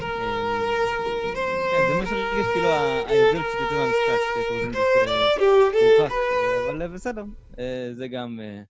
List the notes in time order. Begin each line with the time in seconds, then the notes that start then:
0.00 A#4
1.35 C5
2.04 A#4
3.08 A4
3.35 A#4
4.73 C5
5.06 D5
5.39 G4
5.72 A4
6.09 B4